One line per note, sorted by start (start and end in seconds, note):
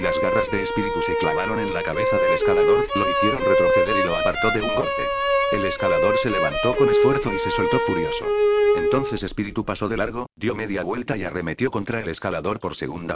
0.00 0.47 C5
0.47 1.92 A#4
1.94 2.40 C5
2.40 2.88 G#4
2.89 3.37 C#5
3.39 3.86 C5
3.86 4.08 C#5
4.08 4.32 D#5
4.34 4.58 F5
4.60 4.82 D#5
4.82 5.78 C#5
5.78 6.26 C5
6.28 6.51 C#5
6.51 6.75 D#5
6.75 7.23 G#4
7.25 8.21 A#4
8.21 9.18 G#4